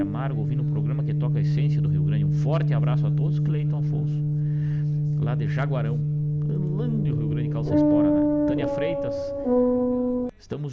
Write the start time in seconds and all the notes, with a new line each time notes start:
0.00 D3
7.70 D4
8.59 C#4
9.44 B3